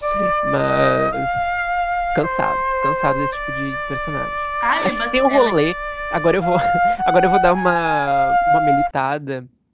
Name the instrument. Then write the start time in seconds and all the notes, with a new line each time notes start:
flute
0.01 D5
0.56 D#5
1.12 F5
2.22 C5
3.32 D5
6.40 F5
6.96 F#5
7.52 G#5
8.05 F5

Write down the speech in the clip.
Mas cansado, cansado desse tipo de personagem. Ai, é tem um rolê. Agora eu vou, agora eu vou dar uma, uma militada